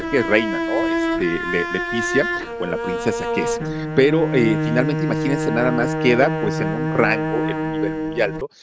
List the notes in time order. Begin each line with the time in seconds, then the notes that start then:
0.00 E4
1.21 F4
2.43 A#3
3.60 D#3